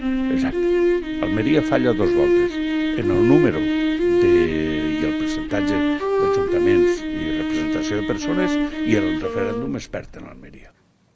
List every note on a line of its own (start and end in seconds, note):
0.00 0.50 C4
0.52 1.01 F4
1.01 2.00 D#4
2.00 2.50 F4
2.50 2.99 D#4
3.02 3.50 F4
3.50 3.98 D#4
3.98 4.48 F4
4.48 5.47 D#4
5.50 5.99 D4
5.99 6.47 G4
6.47 6.97 F4
6.97 8.20 D#4
8.20 8.70 D4
8.72 9.21 D#4
9.21 9.71 A#3